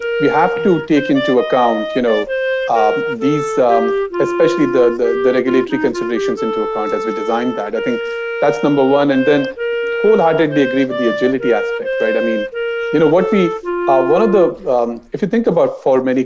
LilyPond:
\new Staff \with { instrumentName = "clarinet" } { \time 4/4 \tempo 4 = 132 ais'2 c''8 d''8 dis''4~ | dis''8 d''8 c''4 ais'4 a'4 | g'4 f'2 g'4 | f'8 dis'8 f'8 g'8 a'2~ |
a'4 ais'2. | c''4 ais'2 c''4 | d''4 ais'4 c''4. ais'8~ | ais'4 a'4 f'2 | }